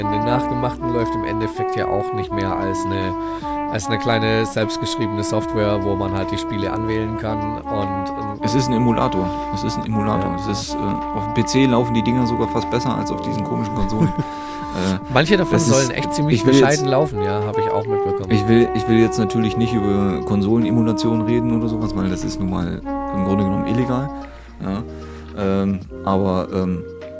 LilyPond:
\new Staff \with { instrumentName = "saxophone" } { \time 4/4 \tempo 4 = 79 d'4 e'4 fis'4 e'4~ | e'8 d'8 cis'4 e'2~ | e'4. d'8 cis'4 d'4~ | d'4 cis'4 d'2~ |
d'1 | e'4 d'8 e'8 fis'8 gis'8 a'8 g'8 | fis'2. dis'4~ | dis'2 cis'2 | }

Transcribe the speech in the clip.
In den nachgemachten läuft im Endeffekt ja auch nicht mehr als eine, als eine kleine selbstgeschriebene Software, wo man halt die Spiele anwählen kann. Und, und es ist ein Emulator. Es ist ein Emulator. Ja, es ist, äh, auf dem PC laufen die Dinger sogar fast besser als auf diesen komischen Konsolen. Äh, Manche davon sollen ist, echt ziemlich bescheiden jetzt, laufen, ja, habe ich auch mitbekommen. Ich will, ich will jetzt natürlich nicht über Konsolenemulation reden oder sowas, weil das ist nun mal im Grunde genommen illegal. Ja. Ähm, aber ähm,